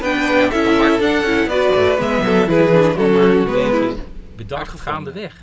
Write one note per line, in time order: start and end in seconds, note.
0.00 0.50 B3
0.00 0.52 D4
0.00 0.49 B4
0.00 0.50 G5
0.50 0.99 C#4
0.50 1.00 E4
0.50 1.48 A4
0.50 0.99 E5
0.99 1.22 D4
0.99 1.25 D4
0.99 1.48 F#5
1.22 1.46 C#4
1.22 1.50 E4
1.46 1.70 B3
1.46 1.97 F#4
1.46 2.23 B4
1.46 1.98 D5
1.74 1.98 A3
1.97 2.22 G#3
1.97 2.46 B3
1.97 2.48 E5
2.22 2.47 F#3
2.22 2.50 A4
2.46 2.96 E3
2.46 2.71 E4
2.46 2.96 G#4
2.46 2.97 B4
2.72 2.97 D4
2.96 3.46 F#3
2.96 3.47 C#4
2.96 3.70 F#4
2.96 3.46 A4
3.46 3.96 G#3
3.46 3.96 B3
3.46 3.95 B4
3.71 3.96 E4